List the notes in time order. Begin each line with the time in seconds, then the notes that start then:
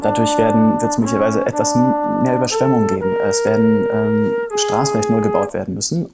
0.00 D4
1.04 C#4
1.51 D4
2.50 A4
3.00 A#4
4.50 G#4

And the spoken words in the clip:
Dadurch werden, wird es möglicherweise etwas mehr Überschwemmungen geben. Es werden ähm, Straßen vielleicht neu gebaut werden müssen.